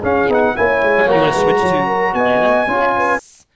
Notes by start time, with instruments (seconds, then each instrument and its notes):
0.00 tuba C#4, trombone C#4, horn G#4, trumpet F5
0.28 tuba B3, trombone D#4, trumpet F#5
0.55 tuba A#3, trombone E4, horn C#5, trumpet G#5
0.82 tuba G#3
1.06 tuba A#3, trombone F#4, trumpet A#5
1.30 tuba G#3, horn B4
1.59 tuba F#3, horn C#5
1.86 horn A#4
2.13 tuba B3, horn D#5, trumpet G#5
2.67 tuba C#4, trombone F4, horn C#5
2.96 horn B4